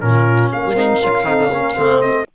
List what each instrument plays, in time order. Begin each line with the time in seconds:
0.00 tuba A#2, trombone C#4, horn F4, trumpet A#4
0.52 tuba A#3, horn A#4, trumpet F5
0.74 tuba C4, trombone D#4
1.02 tuba C#4, trombone F4
1.24 tuba C4, trombone D#4, horn A4
1.50 tuba A#3, trombone C#4, horn A#4
1.74 tuba A3, trombone C4, horn C5
2.00 trumpet D#5